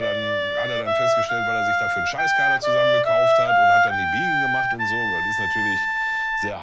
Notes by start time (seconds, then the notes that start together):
0.00 D5
0.85 E5
1.27 F5
2.16 G5
2.61 D5
3.05 E5
3.46 F5
3.89 G5
4.78 A5